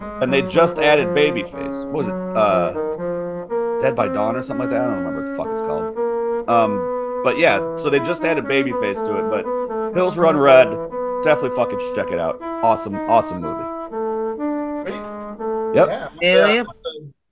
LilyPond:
\new Staff \with { instrumentName = "bassoon" } { \time 4/4 \tempo 4 = 121 gis8 fis8 f8 dis8 f4 cis4 | fis4 f8 dis8 f4 ais4 | c'4 cis'2 a4 | ais4 b2 e4 |
e'8 dis'8 cis'8 b8 a4 b8 a8 | gis8 fis8 e4 b2~ | b4 e'4 dis'4 e'4 | a4 d'4 gis4 a4 | }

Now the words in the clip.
and they just added Babyface. What was it? Uh, Dead by Dawn or something like that. I don't remember what the fuck it's called. Um, but yeah, so they just added Babyface to it. But Hills Run Red, definitely fucking check it out. Awesome, awesome movie. Sweet. Yep. Yeah. Yeah, Yeah, yeah. Have, to,